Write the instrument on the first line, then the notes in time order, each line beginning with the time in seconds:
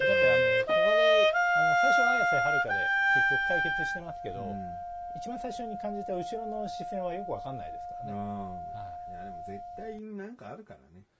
clarinet
0.00 C5
0.67 D#5
1.32 F5
2.67 G5
3.99 F5